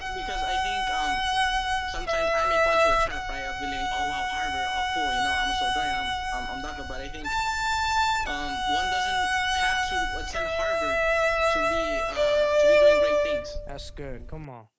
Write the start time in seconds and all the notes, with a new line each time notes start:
0.00 F#5
2.06 E5
3.10 F#5
7.23 A5
8.26 F#5
10.33 E5
12.16 D5